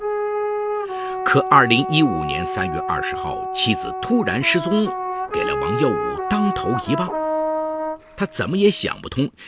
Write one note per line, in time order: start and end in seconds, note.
0.00 0.87 G#4
0.87 4.40 F#4
4.40 4.84 E4
4.84 5.29 F#4
5.31 6.17 G#4
6.17 6.83 F#4
6.84 7.06 E4
7.10 7.99 D#4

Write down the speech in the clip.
可二零一五年三月二十号，妻子突然失踪，给了王耀武当头一棒。他怎么也想不通，